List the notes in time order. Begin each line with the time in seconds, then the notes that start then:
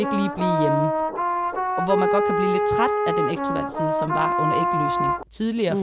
0.00 C#4
0.38 D#4
1.16 F4
1.55 F#4
1.89 G#4
3.34 C#4
3.75 D#4
4.08 F4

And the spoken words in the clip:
ikke lige blive hjemme? og hvor man godt kan blive lidt træt af den ekstroverte side, som var under ægløsning tidligere, mm.